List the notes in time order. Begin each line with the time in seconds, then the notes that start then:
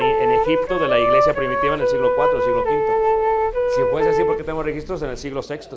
0.00 A4
0.44 B4
0.67 C#5
0.88 D5
1.34 C#5
1.79 B4
2.65 A4
3.53 B4
3.98 A4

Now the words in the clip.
Egipto de la iglesia primitiva en el siglo IV siglo V? Si fuese así, ¿por qué tenemos registros en el siglo VI,